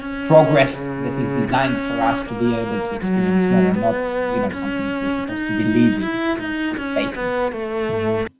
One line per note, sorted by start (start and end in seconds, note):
0.00 0.73 C#4
0.73 1.48 C#3
1.50 2.25 C#4
2.25 3.00 A#3
3.01 3.74 F#3
3.74 4.49 B3
4.53 5.27 C#4
5.27 6.01 D#4
6.01 6.38 E4
6.39 6.76 D#4
6.77 7.14 C#4
7.15 7.52 B3
7.52 8.27 A3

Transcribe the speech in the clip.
progress that is designed for us to be able to experience more and not you know something that we're supposed to believe in you know to put faith in mm-hmm.